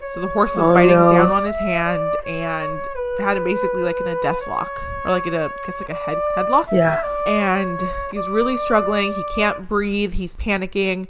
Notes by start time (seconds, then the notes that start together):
0.00 C#5
0.73 D5
1.45 E5
1.84 D5
2.23 C#5
2.95 B4
4.40 C#5
5.90 D5
6.67 E5
7.02 D5
7.39 C#5
8.14 D5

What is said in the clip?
So the horse was Oh, biting no. down on his hand and had him basically like in a death lock or like in a I guess like a head headlock. Yeah. And he's really struggling. He can't breathe. He's panicking.